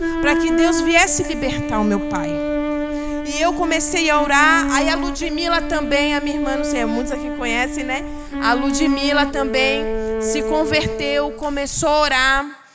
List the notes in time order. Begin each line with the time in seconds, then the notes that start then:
0.00 E4
1.04 D4
4.13 C#4
5.20 D4
8.30 C#4
9.32 A3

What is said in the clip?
para que Deus viesse libertar o meu pai. E eu comecei a orar, aí a Ludmila também, a minha irmã, não sei, muitos aqui conhecem, né? A Ludmila também se converteu, começou a orar.